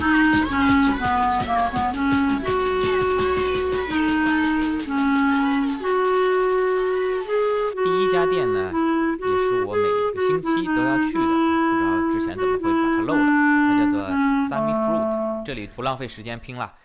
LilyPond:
\new Staff \with { instrumentName = "clarinet" } { \time 4/4 \tempo 4 = 124 dis'4 cis'4 b4 ais8 b8 | cis'4 fis'2. | dis'2 cis'2 | fis'2. gis'4 |
fis'2 e'4 fis'4 | gis'4 fis'8 e'8 dis'4 e'4~ | e'4. fis'8 e'4 d'4~ | d'4 cis'4 a2 | }